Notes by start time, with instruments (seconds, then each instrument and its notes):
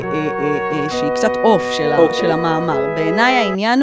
0.00 tuba F#3, trombone F#4, horn A#4, trumpet C#5
0.90 tuba B3, horn B4, trumpet D#5
1.78 tuba A#3
2.68 tuba G#3, trombone G#4, trumpet E5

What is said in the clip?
אה, אה, אה, שהיא קצת עוף של, okay. אוקיי. של המאמר. בעיניי העניין